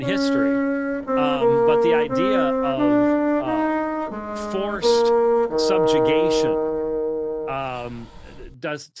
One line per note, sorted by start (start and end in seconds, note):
0.00 1.02 C#4
1.06 1.39 C4
1.39 2.07 A#3
2.08 2.76 C4
2.76 3.44 D4
3.45 4.10 D#4
4.10 4.78 G#3
4.80 5.49 A#3
5.49 7.53 D#3